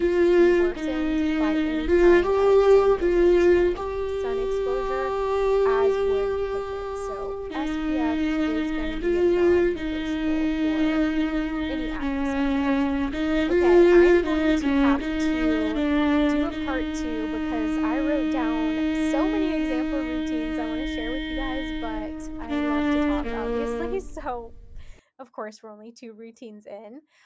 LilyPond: \new Staff \with { instrumentName = "viola" } { \time 4/4 \tempo 4 = 80 f'4 dis'4. f'8 g'4 | f'4 g'2.~ | g'2 dis'2 | f'4 dis'2. |
cis'4. dis'8 f'4 dis'8 cis'8 | dis'4 d'4 dis'2~ | dis'1~ | dis'2 d'4 ais4 | }